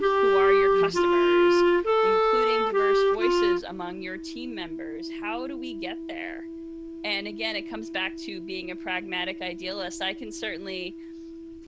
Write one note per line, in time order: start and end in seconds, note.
0.00 0.90 G4
0.93 1.83 F4
1.84 2.72 A4
2.72 3.17 G4
3.18 3.59 F4
3.59 11.65 E4